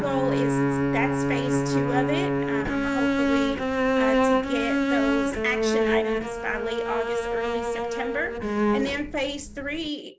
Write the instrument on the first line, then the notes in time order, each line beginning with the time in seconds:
cello
0.00 C#3
2.68 C#4
3.58 C4
4.44 C#4
5.35 A3
6.21 A#3
8.40 G#3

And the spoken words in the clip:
goal is that's phase two of it. Um, hopefully uh, to get those action items by late August, early September. And then phase three,